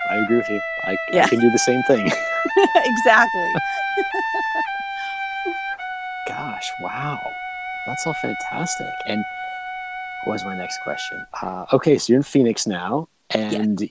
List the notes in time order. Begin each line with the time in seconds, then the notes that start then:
0.00 F5
0.28 E5
1.38 G5
1.94 E5
2.48 A5
3.56 G5
4.11 A5
4.66 G5
5.78 F#5